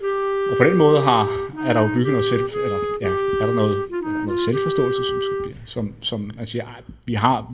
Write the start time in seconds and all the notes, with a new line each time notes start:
0.00 G4
1.52 D#4
2.01 G4
2.50 G#4
3.00 G4
3.89 F4
4.01 D#4
4.26 F4
4.51 G4